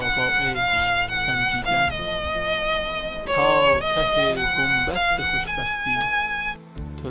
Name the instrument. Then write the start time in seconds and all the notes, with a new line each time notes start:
violin
0.00 F#5
0.54 F5
1.08 F#5
1.65 F5
1.90 D#5
3.26 C#5
3.80 D#5
4.36 F#5
4.94 F5
5.18 F#5
5.46 G#5